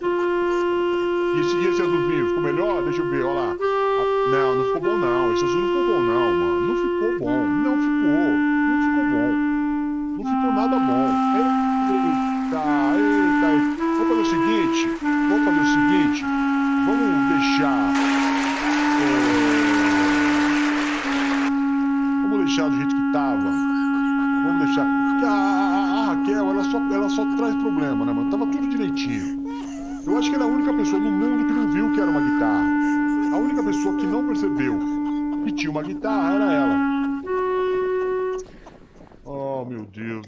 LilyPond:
\new Staff \with { instrumentName = "clarinet" } { \time 4/4 \tempo 4 = 50 f'2. g'4 | f'2 d'2~ | d'8 c'2 d'4 e'8~ | e'8 d'4 cis'2 d'8~ |
d'4. cis'2~ cis'8~ | cis'1~ | cis'4 d'2.~ | d'2 cis'4 fis'4 | }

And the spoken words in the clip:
E esse, e esse azulzinho, ficou melhor? Deixa eu ver, olha lá. Ah, não, não ficou bom não. Esse azul não ficou bom não, mano. Não ficou bom. Não ficou. Não ficou bom. Não ficou nada bom. Eita, eita, eita. Vamos fazer o seguinte. Vamos fazer o seguinte. Vamos deixar. É... Vamos deixar do jeito que tava. Vamos deixar. Que a, a, a, Raquel, ela só, ela só traz problema, né, mano? Tava tudo direitinho. Eu acho que ela é a única pessoa no mundo que não viu que era uma guitarra. A única pessoa que não percebeu que tinha uma guitarra era ela. Oh, meu Deus.